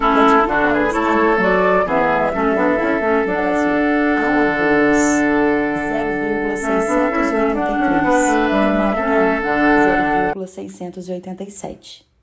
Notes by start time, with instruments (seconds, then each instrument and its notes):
0.00 bassoon A3, clarinet C#4, oboe E4, flute A4
0.46 bassoon D3, clarinet D4, oboe F#4
0.73 oboe G#4, flute B4
0.89 bassoon A3, clarinet E4, oboe A4, flute C#5
1.37 bassoon F#3, clarinet F#4, flute D5
1.85 bassoon E3, clarinet B3, oboe G#4, flute E5
2.33 bassoon A3, clarinet C#4, oboe A4
2.55 bassoon B3, clarinet D4
2.76 bassoon C#4, clarinet E4
3.00 bassoon A3, clarinet C#4
3.26 bassoon D4, clarinet D4, flute F#5
4.20 bassoon D3
6.59 bassoon A3, clarinet C#4, flute E5
6.86 bassoon B3, clarinet D4
7.10 bassoon C#4, clarinet E4
7.31 bassoon A3, clarinet C#4
7.53 bassoon D4, clarinet D4, flute F#5
7.79 bassoon C#4
8.03 bassoon B3, oboe B4
8.26 bassoon A3
8.47 bassoon G3, flute E5
8.95 bassoon A3, clarinet C#4, oboe A4
9.42 bassoon D3, clarinet D4, flute F#5